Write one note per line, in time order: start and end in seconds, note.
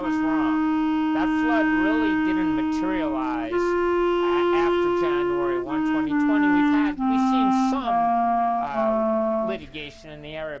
0.00 3.48 D#4
3.49 5.65 F4
5.65 6.07 D#4
6.07 6.94 D4
6.95 7.80 C4
7.80 8.67 A#3
8.71 9.58 A3